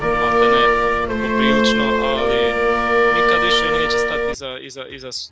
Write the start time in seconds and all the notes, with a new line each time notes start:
0.00 A#3 F4 A#4 D5
1.08 A3 C5
2.16 A#3 A#4 D5